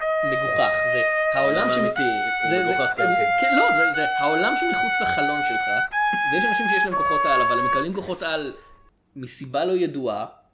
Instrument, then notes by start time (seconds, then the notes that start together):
trumpet
0.00 D#5
1.95 F#5
2.97 F5
3.93 F#5
5.91 G#5
6.90 C#5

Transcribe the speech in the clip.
מגוחך זה העולם האמיתי הוא זה- זה- מגוחך גם כן. כן לא זה זה העולם שמחוץ לחלון שלך ויש אנשים שיש להם כוחות על אבל הם מקבלים כוחות על מסיבה לא ידועה